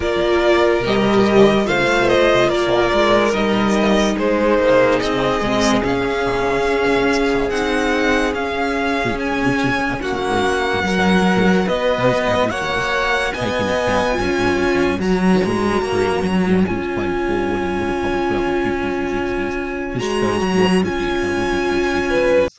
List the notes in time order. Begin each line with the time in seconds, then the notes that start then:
0.00 A#3 F4 A#4 D5
0.84 G3 G4 D#5
1.64 A3 F4 C5 F5
2.08 D#5
2.48 A#3 A#4 D5
2.93 G#3
3.32 G3 D#4 D#5
4.17 G#3 G#4 C5
4.58 A#3
4.99 C4 D#5
5.40 G#3 C4
5.82 C#4 F5
7.49 C4 D#4 F#5
8.33 C#4 F5
9.19 G#5
10.01 A#3 F#4 F#5
10.83 F#3 F#4 A#4
11.65 B3 B4 D#5
12.49 A#3 C#5 F#5
13.33 B3 D#5 G#5
14.12 F4 C#5
14.19 C#4
14.98 F#3 F#4 A#5
15.43 G#3
15.81 A#3
16.22 F#3
16.65 C#4 F4 G#5
19.97 G#3 F#4 A#5
20.41 F#3
20.83 C#4 F4 G#5
22.09 B4